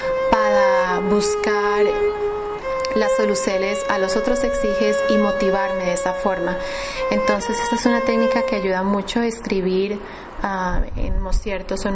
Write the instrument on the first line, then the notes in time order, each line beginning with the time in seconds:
violin
0.00 C5
0.87 G#4
2.62 C5
3.49 C#5
6.95 C5
7.39 A#4
7.83 C5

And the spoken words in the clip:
para buscar las soluciones a los otros exiges y motivarme de esa forma. Entonces, esta es una técnica que ayuda mucho a escribir uh, en ciertos o en